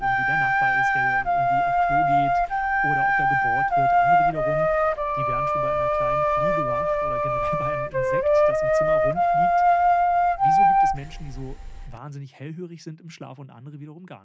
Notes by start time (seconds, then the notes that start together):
0.00 G5
1.24 F5
2.49 G5
3.69 F5
4.33 D#5
4.96 D5
7.93 C5
8.22 D5
8.51 D#5
9.14 F5
10.36 G5